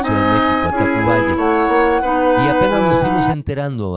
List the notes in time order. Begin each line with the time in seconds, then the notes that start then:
0.00 C4 D#4 D#5 G#5
0.70 C#4 E4 G#4
1.02 B3
1.36 A3 C#5 F#5
1.68 A#3
2.02 B3 D#4 B4
2.69 E3 E4 G#5
2.99 D#4 F#5